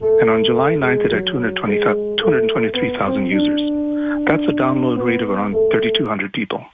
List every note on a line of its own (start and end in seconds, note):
0.01 0.81 A3
0.81 1.08 G#3
1.10 1.65 F#3
1.65 2.20 G#3
2.20 2.73 A3
2.73 3.01 B3
3.06 3.31 C4
3.31 4.95 D4
4.95 5.50 B3
5.52 6.06 A3